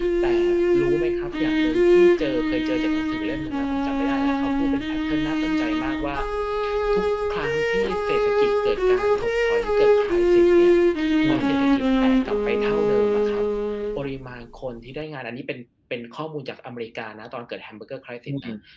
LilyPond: \new Staff \with { instrumentName = "viola" } { \time 4/4 \tempo 4 = 137 f'2. dis'4 | f'4 dis'2. | cis'2. dis'4~ | dis'2 gis'2~ |
gis'4 ais'4 gis'2 | fis'8 gis'8 ais'4 gis'4 f'4~ | f'4 dis'4 cis'4 c'4 | gis1 | }